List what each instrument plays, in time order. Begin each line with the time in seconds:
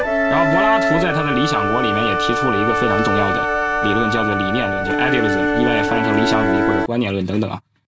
0.00 bassoon C#4, cello A4, flute E5, clarinet A5
1.04 bassoon D4, flute D5, clarinet F#5
4.86 cello D4, flute A4
5.84 bassoon C#4, cello E4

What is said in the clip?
然后，柏拉图在他的《理想国》里面也提出了一个非常重要的 理论，叫做理念论，就 idealism，一般也翻译成理想主义或者观念论等等啊。